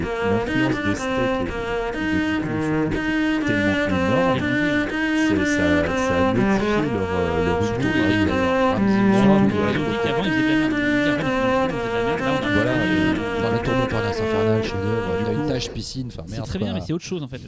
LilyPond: \new Staff \with { instrumentName = "cello" } { \time 4/4 \tempo 4 = 123 ais4 dis'8 d'8 c'4 ais4 | dis'4 dis4 dis'4 d'4 | c'4 d'4 dis'4 d'4 | c'4 g8 gis8 ais2 |
dis'4 c'4 g4. gis8 | ais4 dis'4 d'4 c'4 | ais4 c'8 d'8 dis'4 ais4 | c'8 ais8 a4 ais2 | }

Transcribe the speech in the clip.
l'influence de Steak et, et de Dupieux surtout a été tellement énorme, Ah, ils l'ont dit, ouais. ça, ça a modifié leur, euh, leur humour. Surtout à Eric eux. d'ailleurs. Ramsey moins, Surtout, mais Mais ouais, ils ont dit qu'avant ils faisaient de la merde. Ils disaient avant on était dans le four, on faisait de la merde. Là on a Voilà, mais- euh, et Dans du la coup- tour Montparnasse infernale, chef-d'œuvre, Et du t'as une tâche piscine, enfin c'est merde. très bien, mais c'est autre chose en fait.